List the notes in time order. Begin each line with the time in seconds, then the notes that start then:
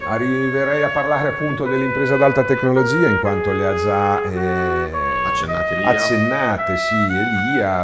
0.00 C#5
1.64 B4
2.75 A#4
3.24 G#4
4.35 F#4
4.92 C#5
5.47 D#5
6.57 E5
7.09 F#5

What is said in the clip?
arriverei a parlare appunto dell'impresa ad alta tecnologia in quanto le ha già eh, accennate, Elia. accennate sì, Elia